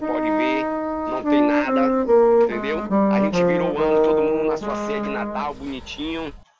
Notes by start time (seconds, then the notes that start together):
0.00 D#4
1.23 D4
1.64 C4
2.06 A#3
2.49 G#3
2.89 G3
3.31 F3
3.76 D#3
4.60 G#3